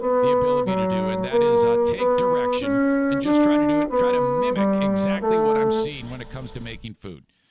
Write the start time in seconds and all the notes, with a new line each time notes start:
0.00 B3
0.65 F#3
1.30 A#3
1.97 B3
2.60 C#4
3.23 D4
3.89 B3
4.54 G3
5.21 A3